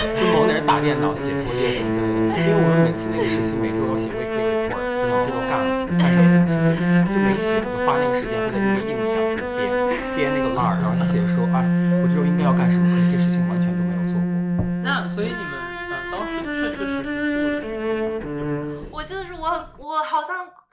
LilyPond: \new Staff \with { instrumentName = "cello" } { \time 4/4 \tempo 4 = 102 a4 d4 cis8 b,8 a,4 | e4 a,2 a4 | b4 c'4 f4 e8 f8 | g8 a8 b4 a8 g8 a4 |
b4 c'4 f2~ | f1~ | f2 f'4. e'8 | d'8 cis'8 d'4 a4 d4 | }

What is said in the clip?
就猛在那打电脑、写作业什么之类的。因为我们每次那个实习每周要写 weekly report，就是你这周干、oh. 干什么什么事情，就没写，我就花那个时间会在那边硬想自己编 编那个 line，然后写说，哎。我这周应该要干什么？可是这事情完全都没有做过。那所以你们嗯、呃，当时确确实实做的事情有哪些？我记得是我，我好像